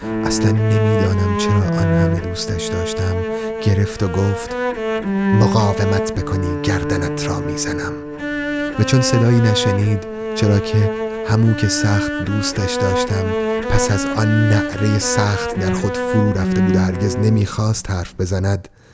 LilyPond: \new Staff \with { instrumentName = "cello" } { \time 4/4 \tempo 4 = 110 a,4 a4 gis4 e4 | a2.~ a16 ais8.~ | ais16 b8 a8 g4 a4 d8.~ | d2. d'4 |
c'4 b4 a2~ | a4 d'4. cis'8 b4 | a4 b8 cis'8 d'4 cis'8 b8 | ais8 fis8 b4 fis4 b,4 | }